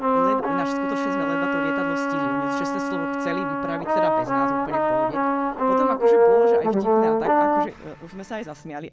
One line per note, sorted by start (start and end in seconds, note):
0.00 0.43 C4
0.44 3.84 C#4
3.84 4.26 D#4
4.26 4.69 C#4
4.70 5.12 D#4
5.12 5.55 C#4
5.58 5.99 C4
5.99 6.63 A#3
6.63 6.71 A3
6.71 6.82 G3
6.82 7.25 A3
7.26 7.68 D4